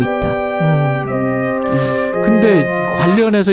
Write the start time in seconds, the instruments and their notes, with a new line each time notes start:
0.00 tuba B3, trombone G4, horn D5, trumpet G5
1.06 tuba C4, horn C5, trumpet D#5
1.62 trumpet D5
2.11 tuba F3, trombone G#4, trumpet D#5
2.65 trombone F4